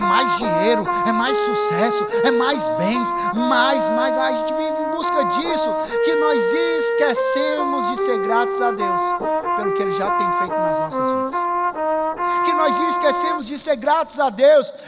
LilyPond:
\new Staff \with { instrumentName = "trombone" } { \time 4/4 \tempo 4 = 143 f'4 dis'4 f'4 gis'4~ | gis'4 ais'4 dis'4 f'4 | dis'1 | f'4 dis'4 ais'2~ |
ais'4 c''4 f'4 g'4~ | g'4 f'4 dis'8 f'8 g'4 | f'4 dis'4 c'4 f'4 | dis'4 f'2. | }